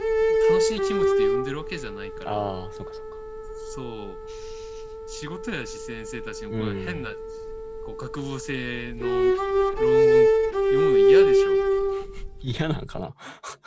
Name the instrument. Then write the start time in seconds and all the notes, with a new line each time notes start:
viola
0.00 A4
0.76 G4
1.51 A4
9.01 F#4
9.36 G4
9.76 A4
10.52 G4